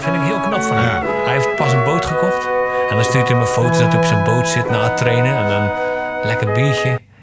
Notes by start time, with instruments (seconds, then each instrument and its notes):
0.00 double bass C#4, trombone E4, saxophone C#5, trumpet G#5
0.51 double bass A3, trombone F#4, trumpet F#5
1.02 double bass G#3, trombone G#4, saxophone B4, trumpet E5
1.55 double bass A#3, trombone F#4, saxophone C#5
2.05 double bass B3, saxophone B4, trumpet D#5
3.09 double bass B2
3.60 double bass E3, trombone E4, trumpet G#5
4.67 double bass B3, trombone D#4, trumpet F#5
6.45 trombone G#4, trumpet D#5